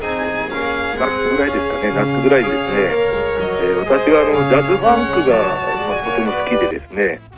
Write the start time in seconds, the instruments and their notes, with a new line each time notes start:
0.00 double bass C4, trombone D#4, violin G#4 G#5
0.49 double bass A#3, trombone C#4, violin F5
0.96 double bass G#3, trombone C4, violin F#5
1.44 trombone C#4, double bass C#4, violin F5
1.92 double bass C#3
2.41 double bass C#4, trombone G#4, violin C#5
2.65 double bass C4
2.86 double bass A#3, trombone A#4
3.13 double bass G#3
3.39 double bass F#3, violin D#5
3.84 double bass G#3, trombone G#4, violin C5
4.33 double bass C#3, violin C#5 F5
4.79 double bass A3, trombone C#4, violin F#5
5.04 double bass G#3
5.30 double bass F#3, trombone F#4, violin A5
5.76 double bass G#3, violin D5
5.90 violin G#5
6.03 double bass A#3, violin C#5
6.24 double bass B3, violin B4 D5
6.50 trombone G4